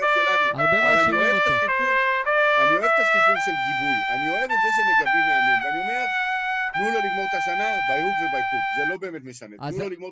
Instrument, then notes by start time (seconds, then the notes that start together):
trumpet
0.01 D5
0.57 E5
1.11 D5
1.68 C5
2.25 D5
2.81 E5
3.35 G5
4.48 A5
5.05 G5
5.60 F#5
6.73 G5